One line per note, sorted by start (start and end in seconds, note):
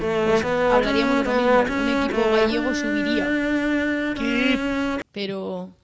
0.00 0.42 A3
0.42 0.84 B3
0.84 1.25 C#4
1.25 1.67 B3
1.67 2.09 C#4
2.11 2.49 A3
2.49 4.16 D4
4.16 4.99 C#4